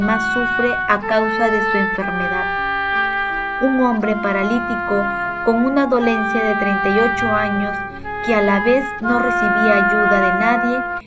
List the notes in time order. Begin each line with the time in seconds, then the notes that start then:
0.00 F#4
1.01 A4
2.00 G4
4.00 F4
6.00 G4
8.03 G#4
9.02 F4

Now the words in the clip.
más sufre a causa de su enfermedad. Un hombre paralítico con una dolencia de 38 años que a la vez no recibía ayuda de nadie,